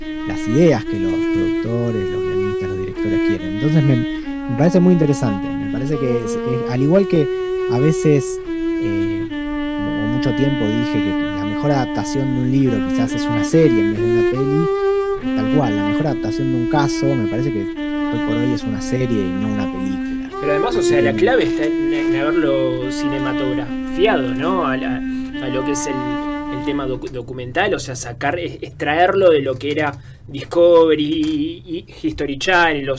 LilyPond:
\new Staff \with { instrumentName = "viola" } { \time 4/4 \tempo 4 = 71 dis'4 e'4 fis'4. e'8 | dis'4 cis'2 ais4 | fis'2 e'4 d'4~ | d'2. c'8 d'8 |
e'8 f'8 g'4 c'8 d'8 e'4~ | e'4 d'4 c'2 | g'8 f'8 e'2 d'4 | c'2 d'2 | }